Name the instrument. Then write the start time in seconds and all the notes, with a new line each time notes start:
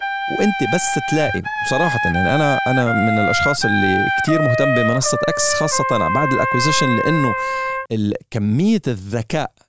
trumpet
0.00 G5
1.43 G#5
2.13 G5
2.86 F5
3.61 G5
4.27 D#5
5.03 D5
5.71 C5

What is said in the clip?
وأنت بس تلاقي بصراحه يعني أنا أنا من الأشخاص اللي كتير مهتم بمنصة إكس خاصة بعد ال acquisition لأنه كمية الذكاء